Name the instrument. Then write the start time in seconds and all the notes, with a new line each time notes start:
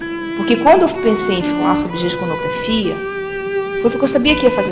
violin
0.00 E4
0.93 F#4
1.40 D4
1.89 B4
2.82 G4
4.25 B4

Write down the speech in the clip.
Porque quando eu pensei em falar sobre gesconografia, foi porque eu sabia que ia fazer